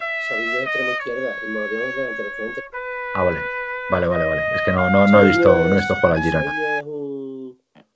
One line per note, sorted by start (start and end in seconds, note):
0.00 0.66 E5
0.66 0.99 D#5
0.99 2.70 C#5
2.72 4.09 B4
4.09 4.77 D#5
4.77 5.45 F5
5.46 6.14 F#5
6.15 6.81 G#5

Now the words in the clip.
Sabiño es extremo izquierda y Morodión es delantero centro. Ah, vale. Vale, vale, vale. Es que no, no, no he visto, no he visto jugar al Girona. Sabiño es un